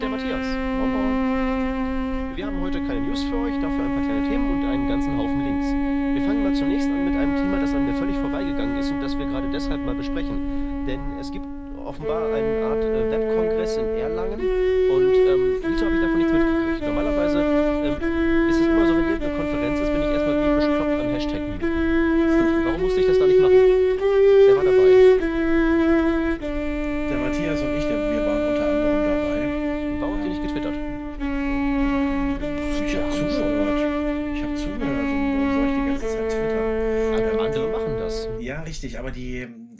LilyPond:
\new Staff \with { instrumentName = "viola" } { \time 4/4 \tempo 4 = 50 c'2 cis'2~ | cis'1~ | cis'2 a2 | fis'4 e'4 d'4 e'4 |
d'2 e'4 fis'4 | g'8 fis'8 e'4 d'2~ | d'2 cis'4 d'4~ | d'4 cis'4 a2 | }